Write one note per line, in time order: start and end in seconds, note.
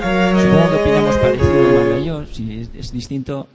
0.00 0.70 F#3
0.00 0.69 A#4
0.00 1.03 C#5
0.00 0.33 F5
0.33 1.34 D#5
0.69 1.36 G#3
0.69 1.20 G#4
1.04 1.37 C5
1.20 1.37 F#4
1.36 2.03 C#3
1.36 2.07 F4
1.36 2.04 G#4
1.36 2.05 C#5